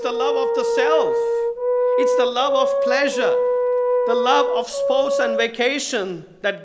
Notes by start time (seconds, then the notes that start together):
0.00 A#4
1.56 B4
2.36 C#5
3.11 B4
4.70 C#5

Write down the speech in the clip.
the love of the self. It's the love of pleasure the love of sports and vacation that